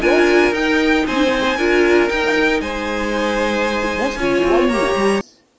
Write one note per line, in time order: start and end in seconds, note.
0.00 0.51 D4
0.00 0.52 F4
0.00 1.04 A#4
0.00 0.53 G#5
0.51 1.03 D#4
0.51 1.57 D#4
0.51 1.06 G5
1.06 1.57 C4
1.06 1.56 C5
1.06 2.08 G#5
1.56 2.09 D4
1.56 2.08 F4
1.56 2.61 A#4
2.08 4.17 D#4
2.08 2.60 D#4
2.08 2.60 G5
2.60 4.16 G#3
2.60 4.18 C5
2.60 4.68 G#5
4.16 4.42 C#4
4.16 4.71 F4
4.16 5.21 C#5
4.44 4.68 C4
4.68 4.94 A#3
4.68 5.21 G4
4.68 5.20 A#5
4.95 5.21 G3